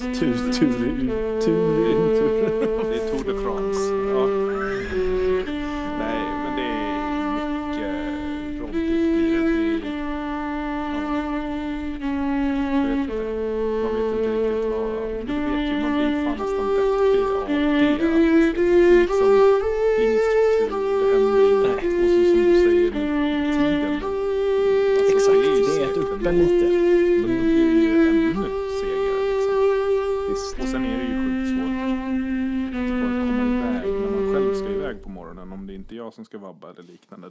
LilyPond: \new Staff \with { instrumentName = "viola" } { \time 4/4 \tempo 4 = 55 b4 a2 g4~ | g8 fis8 d'2. | e'4 d'2 cis'4 | a2 d'4 g'4 |
d'8 e'8 f'8 g'8 a'4 g'4 | f'4 d'4 g'2 | f'4 e'4 g'2 | c'2 b4 g4 | }